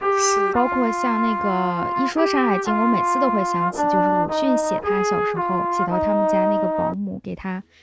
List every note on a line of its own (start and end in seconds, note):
0.01 0.55 G4
0.55 2.15 F4
2.16 2.66 G4
2.66 3.73 F4
3.76 4.28 D4
4.28 4.82 D#4
4.83 5.36 G#4
5.36 5.89 F4
5.89 6.94 D#4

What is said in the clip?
是，包括像那个一说《山海经》，我每次都会想起，就是鲁迅写他小时候写到他们家那个保姆给他